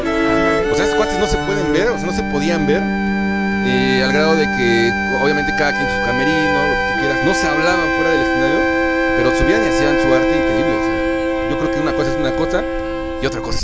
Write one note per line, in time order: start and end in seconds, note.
0.00 0.62 C#4
0.00 0.63 E4
0.00 1.89 A4
0.00 0.63 E5
0.63 1.24 D4
0.63 6.93 D4
0.63 1.87 F#5
1.24 1.86 D3
1.87 6.97 G3
1.87 5.73 A#4
1.87 13.59 G5
5.73 6.97 B4
6.93 13.59 C4
6.93 13.58 E4
6.93 13.59 C5